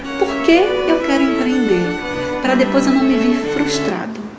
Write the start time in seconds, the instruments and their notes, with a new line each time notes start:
0.00 cello A#3, viola C#4, violin C#5 F#5
0.28 violin E5
0.52 cello B3, viola F#4, violin B4 D5
0.99 cello C#4, viola E4, violin E5
1.25 violin A4
1.47 viola D4, cello D4, violin F#5
2.00 cello B3, violin B4
2.43 cello G3, violin E5
2.95 cello A3, viola C#4, violin A4
3.43 cello D3, viola D4, violin F#5
3.69 viola C#4, violin E5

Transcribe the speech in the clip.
Por que eu quero empreender? Para depois eu não me vir frustrado.